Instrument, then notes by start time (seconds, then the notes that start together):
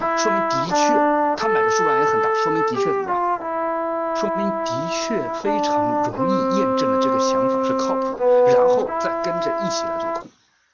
trombone
0.00 E4
0.70 D4
1.38 A4
2.74 G4
3.07 F4
3.40 E4
5.43 D4
6.16 C4
8.17 B3
8.87 E4